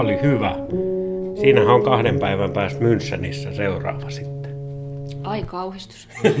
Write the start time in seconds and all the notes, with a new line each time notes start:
0.00 C#4
0.70 F#3
1.36 G#3
2.05 C#3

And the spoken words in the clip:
oli hyvä. Siinähän on kahden päivän päästä Münchenissä seuraava sitten. Ai kauhistus.